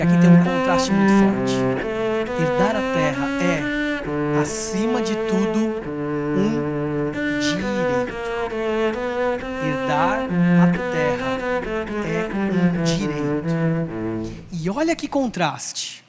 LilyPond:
\new Staff \with { instrumentName = "cello" } { \time 4/4 \tempo 4 = 134 f4 c'4 g4 c4 | a4 b4 c'4 cis'4 | d'4 d4 a2~ | a4 d2. |
d'4 b4 ais4 a4 | b4 c'2 f4 | b4 c'8 b8 a8 gis8 a8 g8 | f8 e8 d4 e4 a,4 | }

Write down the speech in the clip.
aqui tem um contraste muito forte. Herdar a terra é, acima de tudo, um direito. Herdar a terra é um direito. E olha que contraste